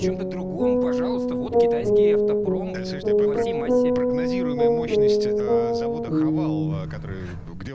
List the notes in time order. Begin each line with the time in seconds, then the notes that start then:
0.00 F#3
0.58 B3
1.52 A#3
1.83 G#3
2.44 F#3
3.03 G#3
3.35 A#3
3.66 B3
4.57 A#3
4.88 G#3
5.47 A#3
6.07 D#3